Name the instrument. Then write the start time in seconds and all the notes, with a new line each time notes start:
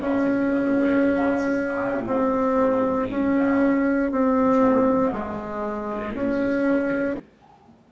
bassoon
0.00 C#4
2.07 C4
3.10 C#4
4.11 C4
5.12 G#3
6.14 C#4